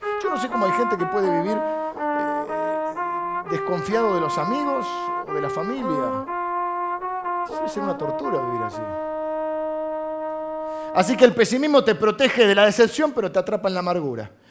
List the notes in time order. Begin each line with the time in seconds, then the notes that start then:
0.01 G#4
0.23 F#4
0.51 F4
0.98 F#4
1.23 D4
1.45 D#4
1.98 D4
2.49 D#4
2.95 F4
3.46 G4
3.91 F4
5.28 G4
5.80 C4
6.26 F4
7.01 F#4
7.24 F4
7.51 D#4
7.74 C#4
7.98 D#4
8.23 F4
8.72 D#4